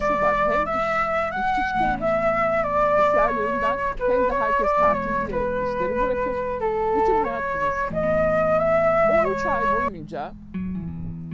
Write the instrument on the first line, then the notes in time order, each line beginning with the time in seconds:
flute
0.00 D5
0.65 E5
1.31 F#5
2.00 E5
2.63 D5
3.27 C#5
3.99 B4
4.30 C#5
4.63 D5
4.94 C#5
5.31 B4
6.60 A4
7.23 C#5
7.92 D#5
8.59 E5
9.24 C#5